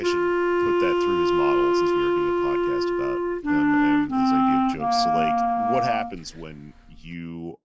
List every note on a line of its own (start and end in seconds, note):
0.00 3.41 F4
3.42 4.07 D4
4.07 4.75 C4
4.77 6.13 A#3